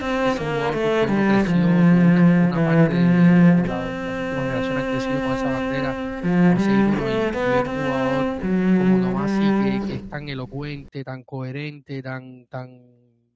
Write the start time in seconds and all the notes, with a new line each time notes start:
0.00 C4
0.37 A#3
0.73 A3
1.08 G3
1.46 F3
2.54 E3
2.91 F3
3.67 C4
6.23 F3
6.56 G3
6.99 A3
7.33 B3
7.65 C4
8.42 F#3
9.15 G3